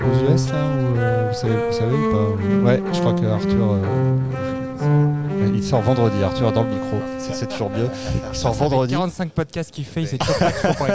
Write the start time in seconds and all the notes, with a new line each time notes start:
0.02 C3
0.47 C4
0.95 B3
1.47 A#3
1.91 A3
2.40 G3
2.89 F3
3.37 G3
3.85 C3
4.32 C4
4.80 D3
5.28 G3
5.77 C4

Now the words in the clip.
aux US là ou euh, vous savez, vous savez ou pas ou- Ouais, je crois que Arthur, euh, euh, il sort vendredi. Arthur dans le micro, c'est toujours mieux. Il sort Ça vendredi, 45 podcasts qu'il fait, il sait toujours pas trop pour aller